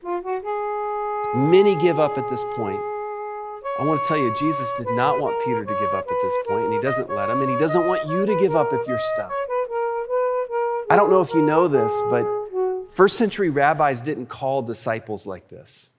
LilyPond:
\new Staff \with { instrumentName = "saxophone" } { \time 4/4 \tempo 4 = 149 f'8 fis'8 gis'2.~ | gis'1~ | gis'4 cis''2. | b'4 ais'4 cis''4 b'4 |
ais'4 dis''8 cis''4. dis''4 | cis''8 b'8 ais'4 dis''4 cis''8 b'8 | ais'4 b'4 ais'4 gis'4 | ais'4 gis'2 fis'4 | }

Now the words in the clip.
Many give up at this point. I want to tell you, Jesus did not want Peter to give up at this point, and he doesn't let him, and he doesn't want you to give up if you're stuck. I don't know if you know this, but first century rabbis didn't call disciples like this.